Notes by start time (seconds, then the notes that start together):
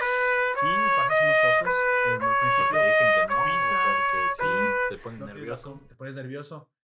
0.00 B4
0.55 C#5
1.09 D#5
1.65 B4
2.20 C#5
2.72 D#5
3.28 C#5
4.39 B4